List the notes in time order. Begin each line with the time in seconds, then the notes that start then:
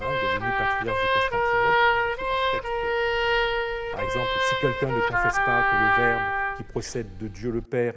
0.00 C5
0.40 G4
0.87 C5
1.31 A#4
2.17 C5
2.63 A#4
3.97 C5
4.88 A#4
5.11 F4
5.32 G4